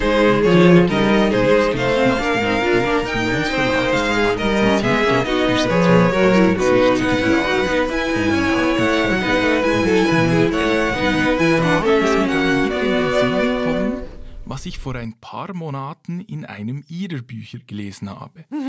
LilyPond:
<<
  \new Staff \with { instrumentName = "violin" } { \time 4/4 \tempo 4 = 137 c''4 cis''4 dis''4 c''4 | f''2. g''4~ | g''4 f''4 dis''4 e''4 | dis''4 cis''2 b'4 |
fis''2 gis''2 | fis''2 gis''2 | fis''2 gis''8 fis''8 e''4 | fis''4 d''2. | }
  \new Staff \with { instrumentName = "violin" } { \time 4/4 gis'2 ais'4 gis'4 | c''4 ais'2. | c''4. gis'8 ais'4 gis'4 | fis'8 b'4. ais'4 fis'4 |
b'2. cis''4~ | cis''4 b'4. a'8 b'8 gis'8 | cis''4 b'2 a'8 g'8 | fis'1 | }
  \new Staff \with { instrumentName = "viola" } { \time 4/4 dis'4 f'4 dis'2~ | dis'8 c'8 d'8 dis'8 f'8 d'8 dis'4~ | dis'2~ dis'8 cis'8 b8 cis'8 | dis'4 gis'4 fis'8 e'8 dis'4~ |
dis'8 e'8 fis'8 dis'8 e'2~ | e'4 dis'4 e'2~ | e'4 dis'4 e'8 d'8 cis'4~ | cis'4 b2. | }
  \new Staff \with { instrumentName = "cello" } { \time 4/4 gis4 f4 g4 gis4 | a4 ais8 c'8 d'8 ais8 dis'8 d'8 | c'8 ais8 gis4 g4 gis8 ais8 | b4 f4 fis4 b,4 |
b8 cis'8 dis'8 b8 e'8 dis'8 cis'8 b8 | a8. fis16 b8 a8 gis8 fis8 e4 | a4 b4 e4 a4 | ais4 b2. | }
>>